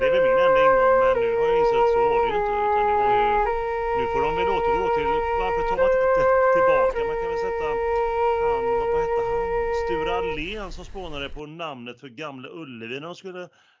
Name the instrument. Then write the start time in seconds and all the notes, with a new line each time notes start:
flute
0.00 C5
1.14 A#4
2.30 G#4
3.45 A#4
5.76 C5
6.93 A#4